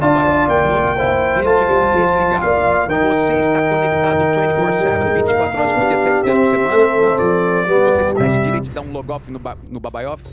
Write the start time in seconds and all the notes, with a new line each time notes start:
0.00 D4 F4 D5 A5
0.48 A#3 G5
0.96 E4 C5
1.43 A3 F4 A5
1.67 G3
1.93 F3
2.41 A#3 D5 F5
2.86 D#3 D#4 A#4 G5
4.57 F3
4.79 G3
5.03 G#3
5.26 A#3 F5
5.54 D4
5.65 G#4
5.74 B3 G4
6.22 C4 E5
6.71 A3 A4
7.18 F3 D5
7.67 G3 B3 G4
8.15 C3 G3 E5